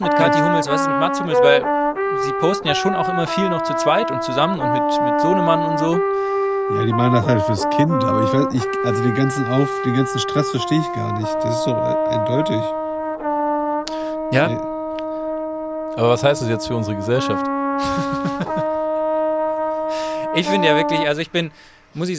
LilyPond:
\new Staff \with { instrumentName = "trombone" } { \time 4/4 \tempo 4 = 91 d'4 cis'4 b8 d'8 g'4 | fis'4 e'2 d'4~ | d'4 g'4. f'8 dis'8 d'8 | c'4 g'2. |
f'4 dis'2. | d'4 dis'2.~ | dis'2 cis'2 | dis'2. d'4 | }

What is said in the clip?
mit Kathi Hummels, was ist mit Mats Hummels, weil sie posten ja schon auch immer viel noch zu zweit und zusammen und mit, mit Sohnemann und so. Ja, die machen das halt fürs Kind, aber ich weiß, ich, also den ganzen Auf, den ganzen Stress verstehe ich gar nicht. Das ist doch eindeutig. Ja. Äh, Aber was heißt das jetzt für unsere Gesellschaft? Ich finde ja wirklich, also ich bin, muss ich